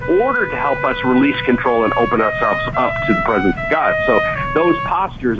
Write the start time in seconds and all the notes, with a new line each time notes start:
0.00 B4
1.63 C#5
2.16 D#5
2.73 E5
3.28 F#5
3.56 E5
3.80 D#5
4.35 C#5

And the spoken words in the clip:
order to help us release control and open ourselves up to the presence of God. So those postures